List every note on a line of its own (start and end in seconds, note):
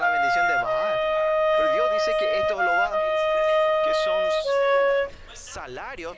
0.00 0.64 F5
0.64 2.55 D#5
2.56 2.88 F5
2.90 4.44 D#5
4.44 5.08 C#5